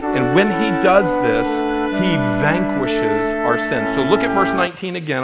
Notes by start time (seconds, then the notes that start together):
0.00 D4 F#4 A4 F#5
0.48 C#4 E4
0.93 B3 D4 B4
1.43 A3
1.90 G3 E5
2.82 A3 A4
3.74 A2 C#4
4.25 G4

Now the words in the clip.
And when He does this, He vanquishes our sins. So look at verse 19 again.